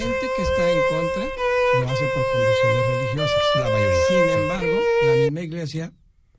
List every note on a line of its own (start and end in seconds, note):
0.00 1.37 C5
1.37 1.83 B4
1.87 3.16 C5
3.17 3.64 D5
3.64 4.57 C5
4.59 5.29 A#4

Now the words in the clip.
gente que está en contra lo hace por convicciones religiosas. La mayoría, Sin sí. embargo, la misma iglesia,